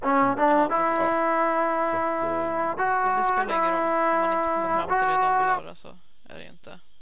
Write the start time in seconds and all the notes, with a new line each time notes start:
0.03 C#4
0.37 D4
0.69 E4
2.77 F#4
3.48 E4
4.89 F#4